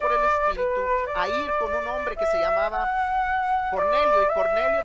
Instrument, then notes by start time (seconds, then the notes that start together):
flute
0.00 D5
0.56 B4
1.06 D5
2.15 E5
2.71 F#5
3.77 D5
4.29 E5